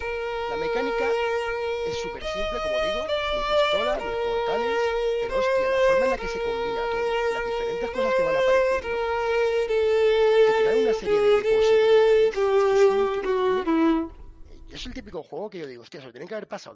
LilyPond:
\new Staff \with { instrumentName = "violin" } { \time 4/4 \tempo 4 = 136 ais'1~ | ais'4 dis''2 d''4~ | d''4 ais'2. | c''2 ais'2~ |
ais'2 c''2 | ais'2 a'2~ | a'4 gis'4 a'2 | g'2 fis'4 e'4 | }